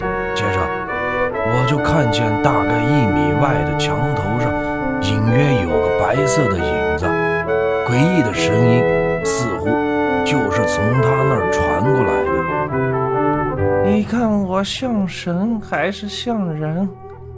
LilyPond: <<
  \new Staff \with { instrumentName = "trumpet" } { \time 4/4 \tempo 4 = 137 cis''2 d''4 e''4 | fis''1~ | fis''1 | g''4 fis''4 e''4 fis''4 |
gis''4 fis''2 e''4~ | e''2 fis''2 | d''4 c''4 d''4 b'4 | c''4 b'8 a'4. g'4 | }
  \new Staff \with { instrumentName = "horn" } { \time 4/4 ais'2 b'4 a'4~ | a'1~ | a'1 | b'4 c''4 b'4 a'4 |
gis'4 cis''4 b'8 fis'8 gis'4~ | gis'4 a'2.~ | a'8 gis'8 a'2 g'4~ | g'8 fis'8 g'4. fis'8 d'4 | }
  \new Staff \with { instrumentName = "trombone" } { \time 4/4 fis'2. e'4 | d'1~ | d'1~ | d'4 dis'4 e'4 dis'4 |
e'2 dis'4 b4~ | b4 cis'4 d'2~ | d'4 e'4 d'2 | c'8 d'8 e'4 d'8. c'16 b4 | }
  \new Staff \with { instrumentName = "tuba" } { \time 4/4 fis2 b4 cis'4 | d'2. d4~ | d2 d'4 c'4 | b4 a4 g4 fis4 |
e4 a4 b4 e4~ | e4 a4 d'4 c'4 | b4 a8 g8 fis4 g8 b8 | e8 d8 c4 d4 g,4 | }
>>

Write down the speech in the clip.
接着，我就看见大概一米外的墙头上，隐约有个白色的影子。诡异的声音似乎就是从他那儿传过来的。你看我像神还是像人？